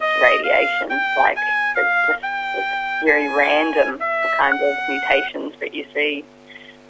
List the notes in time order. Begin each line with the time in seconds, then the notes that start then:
0.00 D#5
0.43 F5
0.88 G5
1.35 G#5
1.74 F5
2.22 G5
3.05 G#5
3.99 E5
4.41 F#5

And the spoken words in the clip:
radiation. Like, it's just it's very random, kind of mutations that you see,